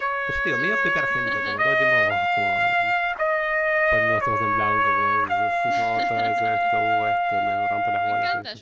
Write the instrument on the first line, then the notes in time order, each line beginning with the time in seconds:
trumpet
0.00 C#5
1.57 D#5
2.10 F5
3.18 D#5
4.21 C#5
5.28 F5